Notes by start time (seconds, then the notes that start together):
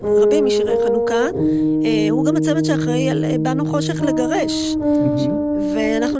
0.02 G#3
0.67 A#3
1.35 D#3
3.98 D#4
4.79 D4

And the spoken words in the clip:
רבים משירי חנוכה, הוא גם הצמד שאחראי על אה, באנו חושך לגרש. ואנחנו